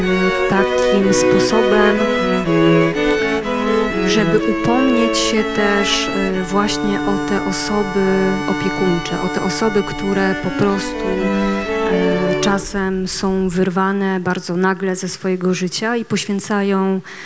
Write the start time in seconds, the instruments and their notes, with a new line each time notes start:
0.00 cello A#3, viola F#4, violin C#5 F#5
0.53 cello B3, violin B4 D#5
0.98 cello B2, viola D#4, violin F#4 B4
1.48 cello B3, viola F#4, violin B4 D#5
1.71 cello A3
1.95 cello G#3, viola B3, violin E5
2.19 cello F#3
2.44 cello E3, viola E4, violin G#4 C#5
2.93 cello B3, viola D4, violin A4 F#5
3.18 cello A3, viola C#4
3.42 cello G#3, viola B3, violin B4 E5
3.65 violin A4
3.91 cello F#3, viola E4, violin G#4
4.15 cello E3
4.39 cello A3, violin A4 C#5
5.34 viola C#4, violin E5
6.33 cello D3, viola D4, violin F#5
10.19 cello D4
10.43 cello C#4
10.69 cello B3, violin B4
10.93 cello A3
11.18 cello G3, violin E5
11.65 cello A3, viola C#4, violin A4
11.91 violin D5
12.14 cello D3, viola F#4